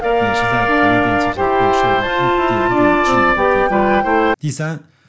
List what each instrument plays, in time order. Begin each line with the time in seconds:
0.00 bassoon A#3, clarinet A#4, oboe D5, flute F5
0.67 bassoon D4
1.35 bassoon E4, clarinet G4, oboe C5, flute G5
2.01 clarinet F4, bassoon F4, flute A5
2.37 bassoon E4
2.69 bassoon D4, oboe D5
3.05 bassoon C4
3.36 bassoon B3, clarinet G4, flute G5
3.69 bassoon G3, clarinet F4, oboe B4
4.03 bassoon A3, clarinet E4, oboe C5